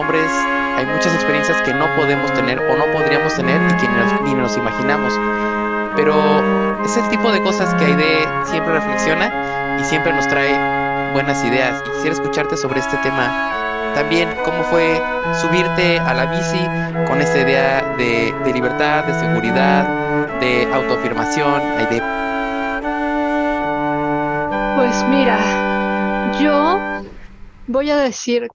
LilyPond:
<<
  \new Staff \with { instrumentName = "trumpet" } { \time 4/4 \tempo 4 = 71 cis''4 dis''4 f''4 dis''4 | cis''4 c''2 cis''4 | c''4 cis''4 dis''4 f''4~ | f''2 gis'4 gis''4 |
fis''2 gis''2 | e''2 fis''2 | e''4 fis''4 g''4 fis''4~ | fis''4 g''2. | }
  \new Staff \with { instrumentName = "oboe" } { \time 4/4 gis'2.~ gis'8 g'8 | gis'4 dis'2.~ | dis'4 f'4 gis'2~ | gis'2. cis''4~ |
cis''4 b'2. | gis'4 a'2.~ | a'1~ | a'4 b'2. | }
  \new Staff \with { instrumentName = "trombone" } { \time 4/4 f'4 c'4 cis'8 c'8 ais4 | gis2. ais4 | gis4. cis'4 c'8 cis'4~ | cis'2. e'4~ |
e'4 dis'4 e'2 | b4 e'2 d'4 | cis'4 d'4 e'4 d'4~ | d'1 | }
  \new Staff \with { instrumentName = "cello" } { \time 4/4 cis'4 gis4 cis4 dis4 | f8 g8 gis2 g4 | gis4 f8 cis8 gis4 cis4~ | cis2. cis'4 |
a4 b4 e2~ | e4 cis4 d8 e8 fis8 d8 | a4 d'4 cis'4 d'4 | d4 g2. | }
>>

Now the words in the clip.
hombres hay muchas experiencias que no podemos tener o no podríamos tener y que ni nos, imaginamos, pero es el tipo de cosas que Aide siempre reflexiona y siempre nos trae buenas ideas. Y quisiera escucharte sobre este tema también, cómo fue subirte a la bici con esta idea de, libertad, de seguridad, de autoafirmación, Aide? Pues mira, yo voy a decir